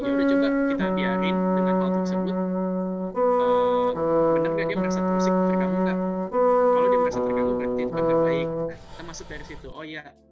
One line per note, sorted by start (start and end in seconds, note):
0.00 0.78 C#4
0.78 3.14 F#3
3.14 3.93 B3
3.94 4.73 E3
4.75 6.31 F#3
6.31 7.09 B3
7.11 7.89 B2
7.91 8.69 E3